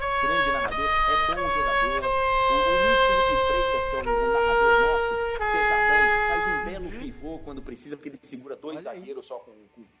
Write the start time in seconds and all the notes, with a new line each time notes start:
0.00 C#5
0.70 D#5
1.35 C#5
2.01 C5
4.05 A#4
5.39 G#4